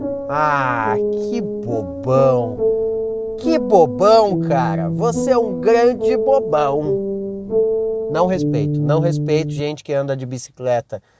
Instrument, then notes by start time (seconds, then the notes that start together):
tuba
0.00 C#4
0.83 G#3
1.68 C#4
2.14 B3
2.57 A3
3.42 B3
4.28 E3
5.14 B3
5.99 A3
6.84 G3
7.49 A3
8.33 D3